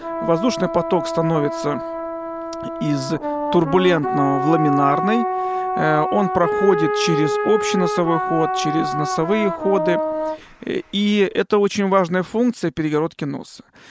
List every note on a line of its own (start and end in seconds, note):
0.00 3.20 E4
3.20 3.60 D4
3.63 4.02 C#4
4.02 6.42 F#4
6.42 8.02 G#4
8.03 9.21 F#4
9.21 9.59 E4
9.59 10.39 D#4